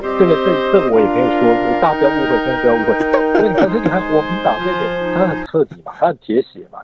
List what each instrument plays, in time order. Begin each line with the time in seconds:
0.00 bassoon C4, clarinet G4, oboe C5, flute D#5
0.91 bassoon D4, clarinet F4, oboe A#4, flute F5
1.83 bassoon D#4, clarinet D#4, flute G5
2.77 bassoon D#3
3.65 bassoon G#3, oboe C5, flute G#5
4.56 bassoon F3, clarinet F4
4.99 clarinet D#4